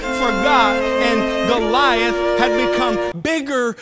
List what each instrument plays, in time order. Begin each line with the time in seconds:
0.00 cello A3, viola C4, violin C5 F5
0.80 violin D#5
1.56 cello A#3, viola F4, violin A#4 D5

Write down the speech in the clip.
forgot, and Goliath had become bigger